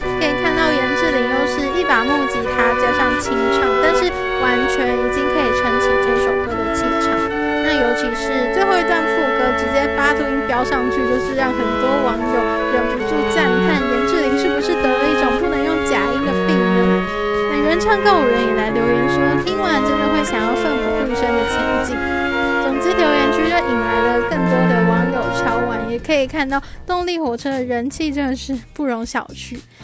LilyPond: <<
  \new Staff \with { instrumentName = "oboe" } { \time 4/4 \tempo 4 = 74 d''2 cis''4 d''4 | e''4 fis''4 d''2 | e''4 fis''4 e''2~ | e''4 cis''4 e''4 cis''4 |
fis''4 e''8 fis''8 gis''4 f''4 | dis''2. cis''4 | dis''4 f''4 fis''4 f''4 | dis''4 cis''4 c''8 ais'4. | }
  \new Staff \with { instrumentName = "oboe" } { \time 4/4 b'2 cis''4 b'4 | ais'8 b'8 cis''4 b'2 | a'1~ | a'2 b'4 a'8 b'8 |
cis''2 dis''4 cis''4~ | cis''2 c''4 gis'4 | c''2 ais'4 gis'8 ais'8 | c''4 ais'4 a'4 f'4 | }
  \new Staff \with { instrumentName = "horn" } { \time 4/4 fis'1 | g'4 fis'2 g'4 | e'4 d'4 cis'2~ | cis'4 fis'4 e'2 |
a'4 gis'2. | ais'4 gis'4. fis'8 f'4 | dis'4 f'8 dis'8 cis'8 dis'8 f'4~ | f'2 dis'8 cis'4. | }
  \new Staff \with { instrumentName = "cello" } { \time 4/4 b,4 b4 ais4 b8 d'8 | cis'8 b8 ais4 b2 | cis'4 d'4 a2~ | a2 gis4 a4 |
gis8 fis8 cis'4 c'4 cis'4 | fis4 gis2 cis4 | gis4 a4 ais8 c'8 cis'4 | a4 ais4 f4 ais,4 | }
>>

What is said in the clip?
可以看到严志玲又是一把木吉他加上清唱，但是完全已经可以撑起这首歌的气场。那尤其是最后一段副歌，直接八度音飙上去，就是让很多网友忍不住赞叹：严志玲是不是得了一种不能用假音的病呢？那原唱告五人也来留言说，听完真的会想要奋不顾身的前进。总之，留言区就引来了更多的网友敲碗，也可以看到动力火车的人气真的是不容小觑。